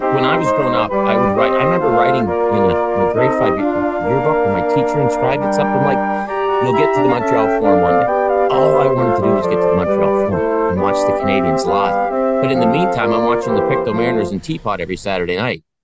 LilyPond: <<
  \new Staff \with { instrumentName = "flute" } { \time 4/4 \tempo 4 = 134 c''2 d''4 dis''4 | f''4 d''2 dis''4 | f''1 | g''2 ais''2 |
a''8 g''8 f''4 g''8 f''8 e''4 | f''8 e''8 d''2 c''4 | d''4 e''4 f''4 e''4 | f''4 d''4 c''2 | }
  \new Staff \with { instrumentName = "saxophone" } { \time 4/4 g'4 c''4 b'4 c''4~ | c''4 ais'2 a'8 g'8 | f'4 ais'2.~ | ais'2 d''4 e''8. f''16 |
e''4 d''2 c''4~ | c''2 b'4 a'4 | g'1 | a'4 f'4 g'4 f'4 | }
  \new Staff \with { instrumentName = "horn" } { \time 4/4 dis'2 g'2 | f'2. dis'4 | d'1~ | d'2 g'2 |
a'2 g'2 | f'8 g'8 a'4 g'4 e'4 | d'4 c'4 g4 c'4~ | c'4 ais2 a4 | }
  \new Staff \with { instrumentName = "bassoon" } { \time 4/4 c'4 gis4 g4 c'4 | a4 ais2 c'4 | d'4 ais2. | g2 g'8 fis'8 e'8 d'8 |
cis'4 d'8 c'8 b4 c'8 b8 | a8 g8 f4 g4 a4 | b4 c'4 b4 c'4 | f4 ais4 e4 f4 | }
>>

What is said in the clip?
When I was growing up, I would write. I remember writing in a, my grade five yearbook, or my teacher inscribed it something like, "You'll get to the Montreal Forum one day." All I wanted to do was get to the Montreal Forum and watch the Canadiens live. But in the meantime, I'm watching the Pictou Mariners and Teapot every Saturday night.